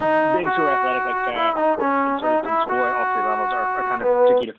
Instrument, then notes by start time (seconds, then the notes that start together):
trombone
0.00 D#4
0.45 F#4
1.34 E4
1.56 D#4
1.80 C#4
2.22 D#4
2.44 E4
2.68 F#4
4.01 B3